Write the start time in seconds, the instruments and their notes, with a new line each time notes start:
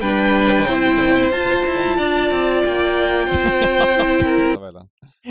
0.00 cello G3, viola D4, violin B4 G5
0.65 cello C4, viola E4, violin C5
1.31 cello F4, viola F4, violin A5
1.65 cello E4
1.96 cello D4, violin D5
2.30 cello C4
2.64 cello A#3, violin G5
3.25 cello C4, violin C5
3.95 viola E4
4.23 violin A#4